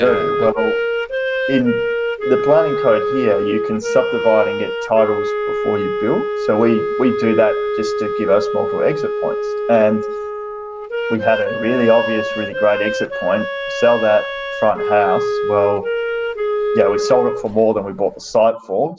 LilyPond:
\new Staff \with { instrumentName = "clarinet" } { \time 4/4 \tempo 4 = 110 gis'4 ais'4 c''4 ais'4 | gis'2. ais'4~ | ais'4 gis'2.~ | gis'1~ |
gis'1 | ais'8 c''8 cis''2 c''4 | cis''2. gis'4~ | gis'4 ais'4 gis'2 | }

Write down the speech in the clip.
do? Well, in the planning code here, you can subdivide and get titles before you build. So we we do that just to give us multiple exit points. And we had a really obvious, really great exit point. Sell that front house. Well, yeah, we sold it for more than we bought the site for.